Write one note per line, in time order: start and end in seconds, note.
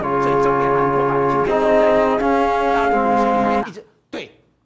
0.00 1.45 C#3
0.00 1.47 F4
0.00 3.61 G#4
0.00 1.46 C#5
1.47 2.19 C4
1.47 2.19 D#4
1.47 2.18 D#5
2.18 2.91 C#4
2.18 2.92 C#4
2.18 3.63 F5
2.91 3.63 G#3
2.91 3.63 C4